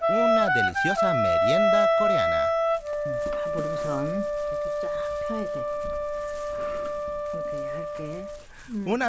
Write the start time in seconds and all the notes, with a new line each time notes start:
0.00 E5
0.46 F#5
0.74 G5
0.96 E5
2.79 D5